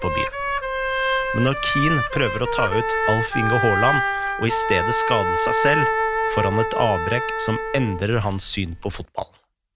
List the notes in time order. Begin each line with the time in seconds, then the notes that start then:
0.00 C5
0.31 C#5
0.61 C5
1.51 D5
2.10 C5
2.44 A#4
2.69 A4
3.30 G4
4.48 A4